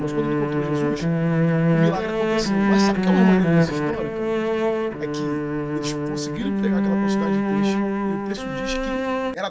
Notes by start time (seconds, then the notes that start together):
0.00 D3
1.01 E3
1.95 A3
2.45 G3
2.96 F#3
3.43 E3
3.69 D3
3.93 A3
4.92 D3
6.40 G3
8.37 C4